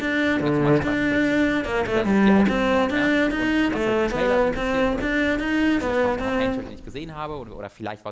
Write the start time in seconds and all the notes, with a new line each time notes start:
0.00 D4
0.40 D3
0.82 D4
1.64 A#3
1.86 A3
2.04 G3
2.48 C4
2.90 D4
3.30 D#4
3.73 A3
4.10 B3
4.56 C4
5.01 D4
5.39 D#4
5.80 B3
6.19 C4